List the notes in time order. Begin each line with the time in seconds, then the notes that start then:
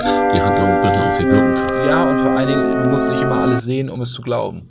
0.00 B3 D4 G4 F5
1.21 C4 D#5
2.41 A3 F#4